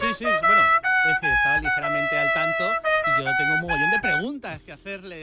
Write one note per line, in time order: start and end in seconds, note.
0.00 0.18 C#5
0.24 0.42 D#5
0.42 0.82 E5
0.83 1.22 F#5
1.22 1.62 G#5
1.64 1.82 F#5
1.82 2.83 E5
2.83 3.03 D#5
3.03 3.23 E5
3.25 3.65 F#5
3.68 4.02 G#5
4.02 4.23 F#5